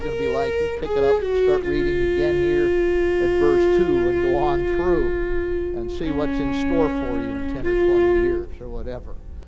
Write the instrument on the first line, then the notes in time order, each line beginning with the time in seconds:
viola
0.00 A#4
0.84 G#4
1.21 F#4
1.62 F4
6.04 C#4
7.63 F4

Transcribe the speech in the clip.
going to be like, you pick it up, start reading again here at verse 2 and go on through and see what's in store for you in 10 or 20 years or whatever.